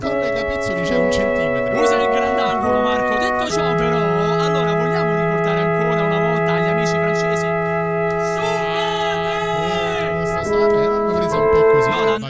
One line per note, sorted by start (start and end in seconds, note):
0.00 0.88 C#4
0.00 1.73 G#4
0.00 2.62 C#5
0.00 2.62 E5
0.88 1.75 B3
1.73 2.62 A#3
1.73 3.47 F#4
2.62 3.46 B3
2.62 11.30 B4
2.62 3.49 D#5
3.46 10.42 E3
3.46 10.44 G#4
3.46 11.31 E5
10.44 11.31 G#3
10.44 12.18 E4
11.30 12.16 A4
11.30 12.18 C5
11.36 12.18 A3